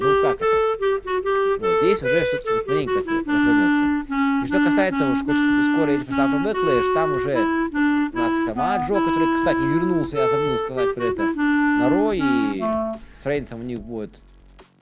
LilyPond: \new Staff \with { instrumentName = "clarinet" } { \time 4/4 \tempo 4 = 148 g'4 a'4 g'8 fis'8 g'4 | a'4 b'4 a'8 g'8 fis'8 e'8 | d'2 cis'4 d'4 | cis'4 d'2 cis'4 |
fis'2 e'4 d'4 | e'4 b4 e'2~ | e'4 a'4. g'8 fis'8 e'8 | d'2 cis'4 a4 | }